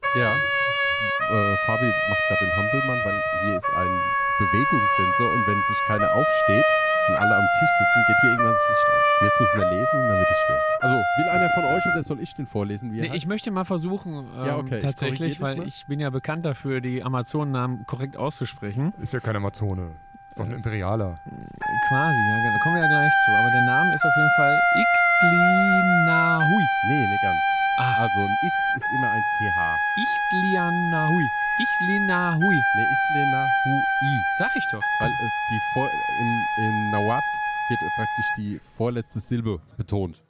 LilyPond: \new Staff \with { instrumentName = "trumpet" } { \time 4/4 \tempo 4 = 50 cis''4 dis''2 cis''4~ | cis''4 dis''4 f''4 d''4 | dis''4 f''4 g''2~ | g''1~ |
g''2 gis''4 g''4 | f''2 g''2 | gis''2. g''4~ | g''4 gis''2. | }